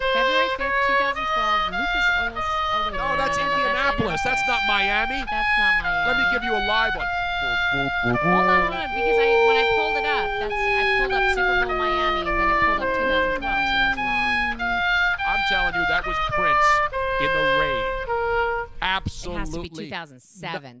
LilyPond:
\new Staff \with { instrumentName = "oboe" } { \time 4/4 \tempo 4 = 103 c''4 cis''4 dis''4 f''4 | dis''4 cis''2 g''4~ | g''4 gis''4 f''4 fis''4 | f''2 d''4 g''4~ |
g''2 gis''4 g''8 f''8 | dis''4 d''4 c''4 g''4 | gis''4 f''4 g''4 f''8 dis''8 | d''4 c''2 ais'4 | }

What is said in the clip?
February 5th, 2012, Lucas Oils. Oh, wait. no, No, no, that's no, no, no, Indianapolis. That's not Miami. That's not Miami. Let me give you a live one. Hold on, hold on, because I when I pulled it up, that's I pulled up Super Bowl Miami, and then it pulled up 2012, so that's wrong. I'm telling you, that was Prince in the rain. Absolutely, It has to be 2007.